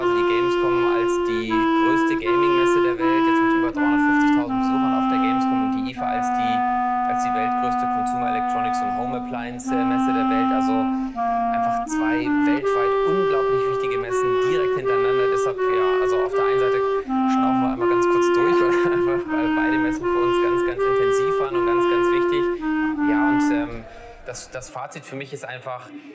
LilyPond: \new Staff \with { instrumentName = "clarinet" } { \time 4/4 \tempo 4 = 81 f'2 e'4 f'4 | e'4 d'4 c'2 | b1~ | b4 c'2 ais4 |
dis'8 d'8 g'2 fis'4 | g'4 fis'4 g'4 c'4 | f'2 dis'4 f'4 | g'4 f'4. dis'8 d'4 | }